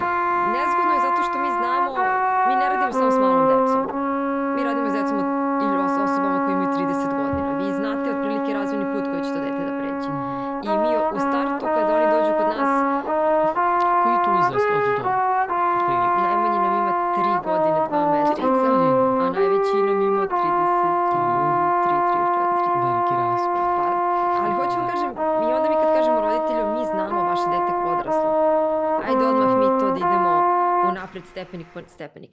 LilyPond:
\new Staff \with { instrumentName = "trombone" } { \time 4/4 \tempo 4 = 62 f'2 fis'4 c'4 | cis'1~ | cis'2. dis'8 cis'8 | dis'4 cis'8 dis'8 f'4 gis'8 fis'8 |
f'2 dis'8 d'8 c'4 | g'4 f'2.~ | f'2 dis'2 | f'4 dis'4 c'4 f'4 | }